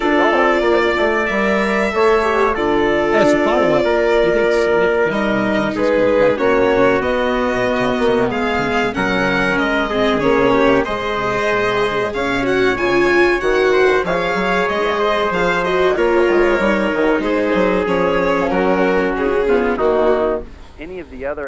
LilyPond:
<<
  \new Staff \with { instrumentName = "violin" } { \time 4/4 \tempo 4 = 94 d''2 e''2 | d''1 | dis''4 b'4 cis''4 dis''4~ | dis''4 f''4 fis''4 dis''4 |
cis''4 dis''2 f''8 fis''8 | gis''4 fis''4 f''4 dis''4 | f''8 dis''8 cis''2 c''4 | cis''4 ais'4 gis'4 fis'4 | }
  \new Staff \with { instrumentName = "trumpet" } { \time 4/4 a'4 d''2 cis''4 | a'2 ais'2~ | ais'4 gis'4 fis'2~ | fis'4 gis'4 ais'4. gis'8~ |
gis'8 g'8 c''2 cis''4~ | cis''4. c''8 cis''4. c''8~ | c''4 ais'2 gis'4~ | gis'4 fis'4. f'8 dis'4 | }
  \new Staff \with { instrumentName = "viola" } { \time 4/4 f'2 ais'4 a'8 g'8 | f'1 | dis'2 cis'4 b4~ | b2 cis'4. c'8 |
cis'4 gis'2~ gis'8 fis'8 | f'4 fis'4 gis'2~ | gis'8 fis'8 f'4 dis'2 | cis'2~ cis'8 b8 ais4 | }
  \new Staff \with { instrumentName = "bassoon" } { \time 4/4 d'8 c'8 ais8 a8 g4 a4 | d4 d'8 c'8 ais2 | g4 gis4 ais4 b4~ | b8 ais8 gis4 fis4 gis4 |
ais4 gis2 cis'4 | cis4 dis4 f8 fis8 gis4 | f4 ais8 gis8 g8 dis8 gis8 fis8 | f4 fis4 cis4 dis4 | }
>>